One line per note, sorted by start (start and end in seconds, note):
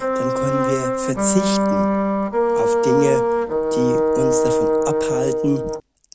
0.00 1.14 C4
1.15 2.31 G3
2.31 3.47 A#3
3.48 5.78 D#3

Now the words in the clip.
dann können wir verzichten auf Dinge, die uns davon abhalten,